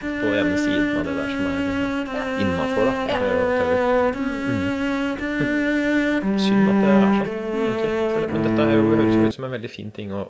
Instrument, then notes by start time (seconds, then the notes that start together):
cello
0.01 D4
1.04 C#4
2.06 C4
3.10 B3
4.13 C#4
5.19 D4
6.22 G3
7.24 A3
8.31 A2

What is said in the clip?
på ene siden av det der som er liksom, Ja. innafor, da. Ja. Eller whatever. Mm. Hm. Synd at det er sånn, egentlig. For det, men dette er jo, høres jo ut som en veldig fin ting å